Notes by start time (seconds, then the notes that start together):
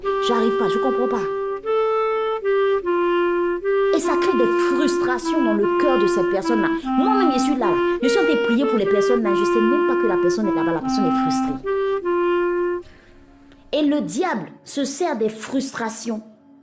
0.02 G4
1.63 A4
2.41 G4
2.82 F4
3.60 G4
4.00 F4
5.20 E4
5.59 F4
6.40 E4
6.82 C4
7.59 F4
7.99 A#4
8.59 A4
8.82 G4
9.21 F4
10.39 E4
10.78 C4
11.63 G4
12.01 F4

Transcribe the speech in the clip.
j'arrive pas, je comprends pas. Et ça crée des frustrations dans le cœur de cette personne-là. Moi-même, je suis là, là. Je suis en train de prier pour les personnes là. Je sais même pas que la personne est là-bas. La personne est frustrée. Et le diable se sert des frustrations